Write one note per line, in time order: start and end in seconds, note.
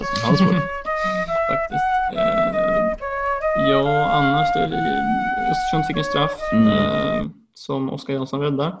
0.01 0.84 C#5
0.84 1.26 D#5
1.27 1.69 E5
1.70 2.12 F#5
2.15 2.52 E5
2.52 2.95 D#5
3.00 3.40 C#5
3.40 3.83 D#5
3.84 4.69 F5
4.70 5.93 F#5
5.93 6.35 C#5
6.38 7.23 D#5